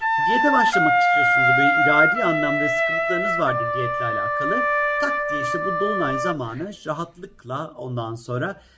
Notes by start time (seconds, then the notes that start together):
0.00 A5
0.72 F5
2.15 E5
3.46 D5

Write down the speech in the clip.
diyete başlamak istiyorsunuz. Böyle iradi anlamda sıkıntılarınız vardır diyetle alakalı. Tak diye işte bu dolunay zamanı rahatlıkla ondan sonra